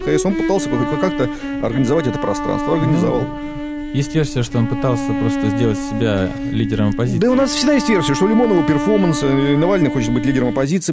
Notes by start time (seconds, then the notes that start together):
0.00 F#4
0.30 E4
0.55 D4
1.39 C#4
1.70 D4
4.50 C#4
7.28 D4